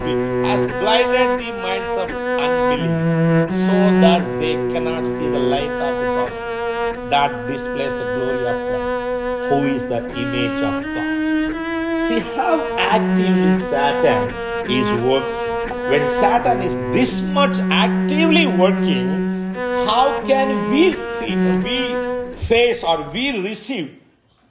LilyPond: \new Staff \with { instrumentName = "cello" } { \time 4/4 \tempo 4 = 86 b,4 b4 ais4 b4 | e4 fis4 b,2 | b4 ais4 b2~ | b2~ b8 cis'4 dis'8~ |
dis'8 e'4 ais4 fis4 b8~ | b8 ais8 gis8 ais4 b4 b,8~ | b,8 fis2.~ fis8 | b8 ais8 gis4 ais8 fis8 b4 | }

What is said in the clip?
has blinded the minds of unbelieving so that they cannot see the light of the gospel that displays the glory of Christ, who is the image of God. See how actively Satan is working. When Satan is this much actively working, how can we, we face or we receive